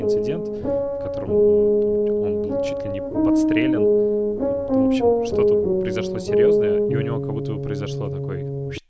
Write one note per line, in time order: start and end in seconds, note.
0.00 0.62 G#3
0.63 1.26 C#4
1.27 2.49 G#3
2.49 3.11 C#4
3.14 3.74 D#4
3.74 4.37 G#3
4.39 4.68 C#4
4.68 4.99 C4
4.99 5.31 A#3
5.31 5.62 G#3
5.64 6.26 F#3
6.27 6.89 G#3
6.89 8.76 C#3